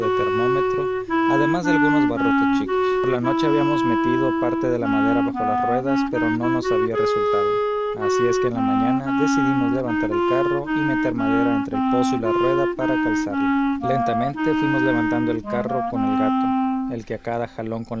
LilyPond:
\new Staff \with { instrumentName = "clarinet" } { \time 4/4 \tempo 4 = 113 fis'2 e'4 d'4 | cis'4 fis'4 e'2~ | e'4 cis'4 b4 cis'8 dis'8 | e'8 fis'8 gis'2 fis'4 |
c'4 cis'4. dis'8 f'4 | dis'4 cis'4 c'4 f'4 | dis'4 cis'4 ais4 dis'4~ | dis'4 gis8 ais8 c'2 | }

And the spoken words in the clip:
de termómetro, además de algunos barrotes chicos. Por la noche habíamos metido parte de la madera bajo las ruedas, pero no nos había resultado. Así es que en la mañana decidimos levantar el carro y meter madera entre el pozo y la rueda para calzarla. Lentamente fuimos levantando el carro con el gato, el que a cada jalón con